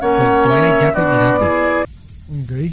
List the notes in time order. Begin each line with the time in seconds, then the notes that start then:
0.00 A#3 C#4 C#5 F#5
0.49 E5
0.93 B3 D4 F#4 D5
1.39 E4 G#4